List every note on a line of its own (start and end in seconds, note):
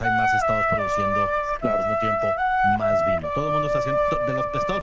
0.02 0.41 F#5
0.41 0.78 E5
0.78 1.58 D5
1.61 2.37 E5
2.37 2.77 F#5
2.80 3.20 E5
3.22 4.81 D5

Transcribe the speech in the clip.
hay más estados produciendo al mismo tiempo más vino. Todo el mundo está haciendo, de los estados